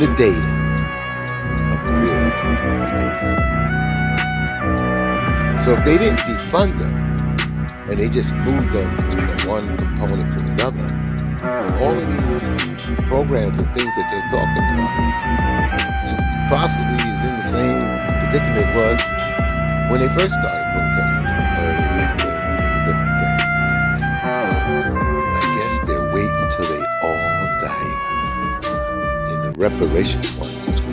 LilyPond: \new Staff \with { instrumentName = "trumpet" } { \time 4/4 \tempo 4 = 65 cis''2 d''4 e''4 | fis''4 d''4 e''4 fis''4~ | fis''1~ | fis''2. a''4 |
ais''8 a''8 g''2 e''4~ | e''2 f''4 g''4 | e''4 f''4 g''4 c''4 | d''4 e''4 cis''4 d''4 | }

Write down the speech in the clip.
the data. So if they didn't defund them, and they just moved them from one component to another, all of these programs and things that they're talking about possibly is in the same predicament it was when they first started protesting the murders and killings and the different things. I guess they're waiting till they all die off. And the reparation one is